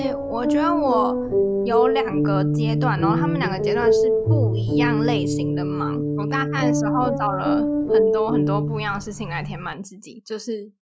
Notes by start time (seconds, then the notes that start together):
0.00 C#4
0.42 D4
0.87 B3
1.30 G3
1.69 A3
2.09 D3
2.98 E3
3.41 F#3
3.57 G#3
3.82 A3
4.25 A2
4.68 D3
6.58 D4
7.02 C#4
7.43 D4
7.87 A3
8.28 D3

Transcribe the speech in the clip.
我觉得我有两个阶段，然后他们两个阶段是不一样类型的忙。我大三的时候找了很多很多不一样的事情来填满自己，就是，